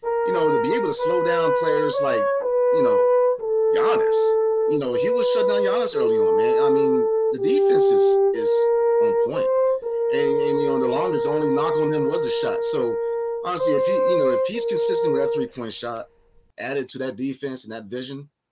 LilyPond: \new Staff \with { instrumentName = "horn" } { \time 4/4 \tempo 4 = 124 ais'2 b'2 | cis''4 b'2 a'4~ | a'2 b'2~ | b'16 a'2. g'8.~ |
g'4~ g'16 ais'2 c''8.~ | c''16 ais'2.~ ais'8.~ | ais'1 | c''2 ais'2 | }